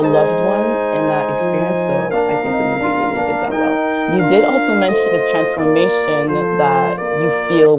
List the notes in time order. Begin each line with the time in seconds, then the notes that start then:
0.00 G#3 D#4 C5 G#5
1.39 F3
2.09 A#3 D4 A#4 F5
2.43 C4 D#4
2.78 D4 F4
3.14 A#3 D4
3.48 D#4 G5
4.17 D4 F4 F5
4.88 A3 C5 D#5
5.57 A#3 A#4 D5
6.26 F3 A4 C5
6.97 A#3 A#4 D5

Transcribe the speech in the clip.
loved one in that experience. So I think the movie really did that well. You did also mention the transformation that you feel